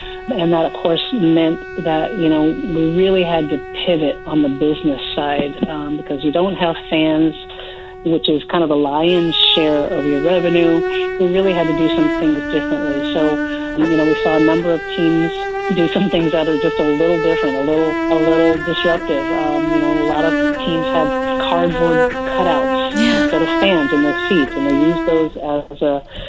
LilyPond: \new Staff \with { instrumentName = "cello" } { \time 4/4 \tempo 4 = 76 fis'1~ | fis'1~ | fis'2.~ fis'8 gis'8~ | gis'8 fis'2 e'4 d'8~ |
d'4. a'4 g'4.~ | g'8 a'2 e'4 f'8 | e'4. d'8 c'4. b8 | c'4 d'8 e'8 f'4 e'4 | }